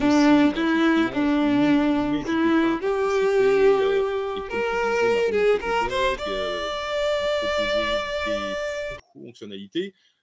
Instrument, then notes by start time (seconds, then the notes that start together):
violin
0.00 D4
0.55 E4
1.13 D4
2.26 E4
2.81 G4
4.49 A#4
5.31 G#4
5.60 A#4
5.89 C5
6.17 D5